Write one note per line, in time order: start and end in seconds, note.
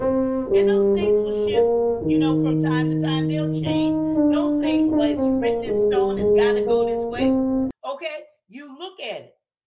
0.00 0.49 C4
0.49 0.99 G3
1.00 1.50 G#3
1.53 2.01 A#3
2.01 3.65 D#3
3.65 4.15 D#4
4.15 4.63 D4
4.63 4.89 D#4
4.92 5.17 D4
5.17 5.41 C4
5.41 5.67 A#3
5.68 5.92 G#3
5.92 6.17 G3
6.18 6.66 G#3
6.66 7.16 A#3
7.18 7.69 C4